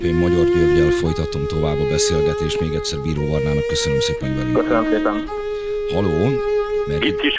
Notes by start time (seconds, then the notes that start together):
0.00 F4
1.05 G#4
3.16 A#4
4.21 D#4
5.26 G#4